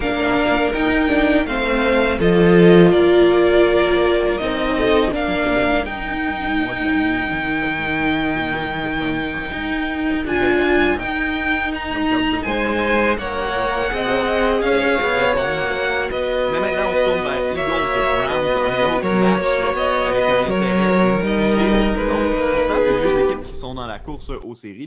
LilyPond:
<<
  \new Staff \with { instrumentName = "violin" } { \time 4/4 \tempo 4 = 82 f''4 g''4 f''4 dis''4 | d''2 dis''4 f''4 | g''1~ | g''2 gis''4 g''4 |
ais''4 gis''4 fis''2 | f''4 fis''4 dis''2 | e''4 dis''4 cis''4 dis''4 | cis''4 dis''4 b'2 | }
  \new Staff \with { instrumentName = "violin" } { \time 4/4 ais'2 c''4 a'4 | ais'2~ ais'8 a'8 ais'4~ | ais'1~ | ais'1~ |
ais'4 c''4 cis''4 dis''4 | cis''2 b'2 | cis''4 b'4 ais'8 cis''4 b'8 | ais'2. gis'8 g'8 | }
  \new Staff \with { instrumentName = "viola" } { \time 4/4 d'4 dis'8 d'8 c'4 f'4~ | f'2 dis'4 d'4 | dis'1~ | dis'2 f'4 dis'4~ |
dis'2 ais'4 gis'4~ | gis'4 fis'2.~ | fis'1~ | fis'4 dis'2. | }
  \new Staff \with { instrumentName = "cello" } { \time 4/4 ais4 dis'4 a4 f4 | ais2 c'4 ais4 | dis'2 dis2~ | dis4 dis'4 d'4 dis'4~ |
dis'4 gis4 ais4 c'4 | cis'8 b8 ais4 b2 | ais4 b4 fis8 ais8 b4 | fis4 g4 gis8 ais8 b4 | }
>>